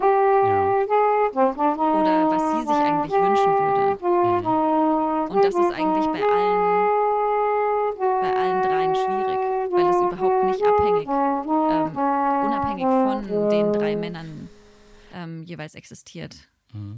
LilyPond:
\new Staff \with { instrumentName = "saxophone" } { \time 4/4 \tempo 4 = 136 g'2 gis'4 c'8 d'8 | dis'2 d'4 g'4~ | g'4 f'4 dis'2 | g'8 f'8 dis'4 gis'2~ |
gis'2 fis'2~ | fis'2 f'4 fis'4 | gis'4 cis'4 dis'4 cis'4~ | cis'4 c'4 gis2 | }